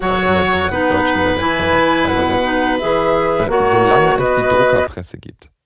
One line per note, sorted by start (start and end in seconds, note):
0.00 0.69 F#3
0.00 0.70 F#4
0.00 0.71 C#5
0.00 1.38 F#5
0.69 1.39 B3
0.69 1.39 D#4
0.69 3.50 B4
1.38 2.10 E3
1.38 2.43 E4
1.38 2.07 G#5
2.07 2.82 B2
2.07 2.77 F#5
2.43 2.78 D#4
2.78 3.47 E3
2.78 3.47 G#4
2.78 3.48 E5
3.47 4.17 A#3
3.47 4.87 F#4
3.47 4.18 C#5
3.47 4.18 F#5
4.17 4.87 B3
4.17 4.87 B4
4.17 4.87 D#5